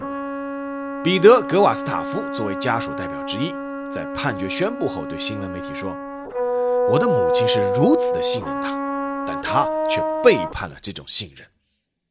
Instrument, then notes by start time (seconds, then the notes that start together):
trombone
0.00 C#4
6.31 B3
8.44 C#4
9.44 D#4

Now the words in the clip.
彼得·格瓦斯塔夫作为家属代表之一，在判决宣布后对新闻媒体说：“我的母亲是如此的信任他，但他却背叛了这种信任。”